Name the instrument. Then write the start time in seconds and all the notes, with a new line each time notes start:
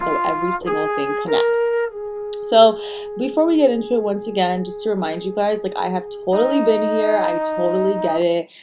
trombone
0.00 F4
0.66 G#4
1.27 A#4
1.91 G#4
6.32 D#4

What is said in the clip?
So every single thing connects. So, before we get into it, once again, just to remind you guys, like I have totally been here. I totally get it.